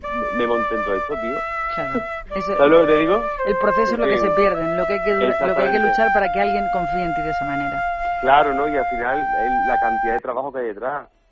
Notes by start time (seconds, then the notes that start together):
0.02 D5
1.10 E5
2.30 D5
3.38 C5
3.97 D5
4.53 E5
5.65 G5
6.22 F5
9.06 G5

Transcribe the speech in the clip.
me monte en todo esto, tío. Claro. Eso- ¿Sabes lo que te digo? el proceso es lo que se fin. pierde, lo que hay que, lo que hay que luchar para que alguien confíe en ti de esa manera. Claro, ¿no? Y al final el- la cantidad de trabajo que hay detrás.